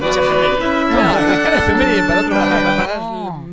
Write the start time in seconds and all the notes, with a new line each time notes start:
0.00 B3 F#4 B4 D5
0.57 C#4 E4 E5
0.88 A4
1.15 D4 F#5
1.71 F#3 A5
2.29 G3 B4 G5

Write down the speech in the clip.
Mucha efeméride. Claro, dejar la efeméride para otro, para, para, No.